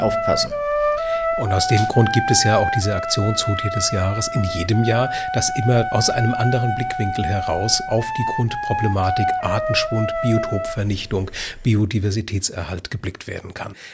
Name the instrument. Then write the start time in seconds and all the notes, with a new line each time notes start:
flute
0.00 E5
0.50 D5
0.96 E5
1.44 F#5
1.91 G5
2.81 E5
4.70 F#5
7.96 A5
8.47 G#5
8.96 F#5
9.40 D#5
9.86 E5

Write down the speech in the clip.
aufpassen. Und aus dem Grund gibt es ja auch diese Aktion Zootier des Jahres in jedem Jahr, dass immer aus einem anderen Blickwinkel heraus auf die Grundproblematik Artenschwund, Biotopvernichtung, Biodiversitätserhalt geblickt werden kann.